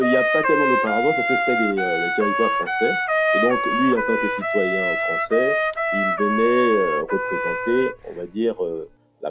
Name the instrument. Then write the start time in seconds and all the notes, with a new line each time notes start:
trumpet
0.00 D#5
0.43 C5
0.86 F5
1.76 F#5
2.20 C#5
2.66 F#5
3.07 D#5
3.50 C#5
3.96 B4
4.41 E5
5.30 D#5
5.75 E5
6.17 C#5
7.09 B4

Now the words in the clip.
n'y a pas tellement de paradoxe parce que c'était des, des, territoires français et donc lui en tant que citoyen français, il venait représenter, on va dire, la